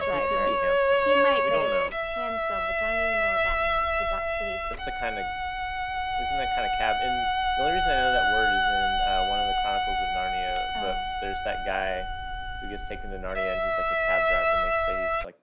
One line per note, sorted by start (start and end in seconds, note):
0.00 1.90 C#5
1.91 4.77 E5
4.77 13.34 F#5
13.34 15.25 E5